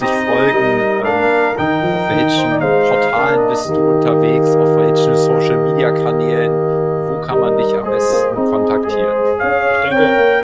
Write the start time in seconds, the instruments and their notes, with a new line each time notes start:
0.00 tuba C4, trombone D#4, horn G4, trumpet D#5
0.26 horn G#4
0.51 tuba G3, horn A#4
1.02 tuba A#3, trombone D4, trumpet F5
1.57 tuba D#3, trombone D#4, trumpet G5
1.82 tuba F3
2.10 tuba D#3
2.35 horn C5
2.51 horn D5
2.60 tuba G#3, horn C5, trumpet F5
3.13 tuba A#3, trombone D4, horn A#4
3.36 trumpet D#5
3.64 tuba D#3, trombone A#3, horn G4
7.27 tuba G3, trombone D#4, horn A#4
7.84 tuba G#3, trombone G#4, horn C5
8.11 tuba A#3
8.33 tuba C4, trombone D#4, horn G#4
8.82 tuba G#3, trombone G#4
8.88 horn C5
9.38 tuba C#4, horn C#5, trumpet F5
9.90 tuba C4, trombone A#4, trumpet G5
10.16 tuba A#3